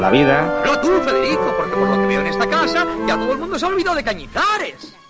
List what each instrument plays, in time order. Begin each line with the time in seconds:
0.00 double bass B3, saxophone D4 D5, oboe G5
0.44 oboe F5
0.85 double bass C4, saxophone E4, oboe E5
1.06 saxophone G4 C5
1.27 double bass F#3, saxophone A4, oboe D5
1.68 double bass G3, saxophone G4 B4
2.53 double bass G#3, saxophone E4, oboe E5
2.96 double bass A3, saxophone A4, oboe C5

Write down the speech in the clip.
la vida. Habla tú, Federico, porque por lo que veo en esta casa, ya todo el mundo se ha olvidado de Cañizares.